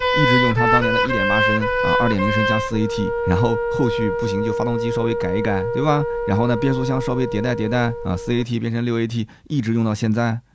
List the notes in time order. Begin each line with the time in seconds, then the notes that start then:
0.00 B4
0.56 A4
0.80 B4
1.08 C5
1.60 B4
2.17 C5
2.71 A#4